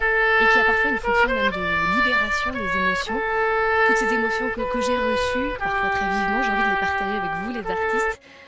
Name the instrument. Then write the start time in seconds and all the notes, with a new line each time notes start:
oboe
0.00 A4
1.03 A#4
1.27 C5
1.51 D5
2.53 C#5
3.06 A4
4.57 B4
5.59 G4
7.64 A4